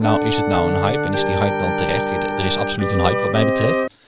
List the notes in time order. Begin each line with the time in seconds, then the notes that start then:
0.00 D4 A4 F#5
0.57 D3
1.11 G3 A#4 G5
2.78 G4 B4 D5
3.33 C4 C5 D#5